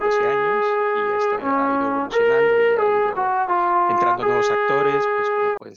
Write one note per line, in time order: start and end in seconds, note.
0.00 1.40 G#4
1.40 2.10 C#4
2.12 2.77 A#4
2.77 3.12 G#4
3.15 3.48 F#4
3.48 4.18 F4
4.21 5.58 G#4